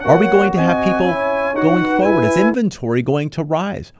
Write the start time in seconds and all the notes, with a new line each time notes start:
0.00 A#3 F#4 C#5 F#5
0.54 C4 D#5 G#5
1.03 C#4 E4 C#5
1.53 D#4 F#4 F#5
1.81 B4
2.02 E4 G#5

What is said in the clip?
Are we going to have people going forward? Is inventory going to rise?